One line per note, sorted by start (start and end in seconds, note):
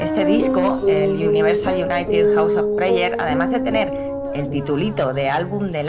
0.00 0.19 D#4
0.20 0.40 D4
0.40 0.81 C4
0.81 1.18 G3
1.18 1.59 G#3
1.64 2.05 C#4
2.06 2.86 G#3
2.86 3.27 A#3
3.28 3.69 C4
3.70 4.48 C#4
4.48 5.71 C#3